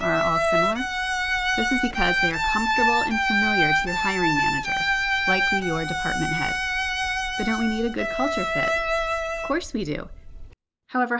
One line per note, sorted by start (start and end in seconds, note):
0.00 0.75 E5
0.75 1.92 F#5
1.94 2.32 G5
2.32 3.10 A5
3.10 3.86 G5
3.86 4.64 A5
4.64 5.61 G5
5.61 7.94 F#5
7.98 9.53 E5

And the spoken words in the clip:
are all similar? This is because they are comfortable and familiar to your hiring manager likely your department head. But don't we need a good culture fit? Of course we do. However,